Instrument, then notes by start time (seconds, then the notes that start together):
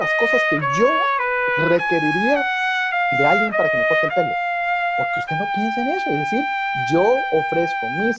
trumpet
0.00 D#5
0.61 C#5
1.18 B4
1.78 G#5
2.36 F#5
2.92 F5
3.51 D#5
4.09 F5
5.27 G5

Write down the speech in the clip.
las cosas que yo requeriría de alguien para que me corte el pelo. Porque usted no piensa en eso, es decir, yo ofrezco mis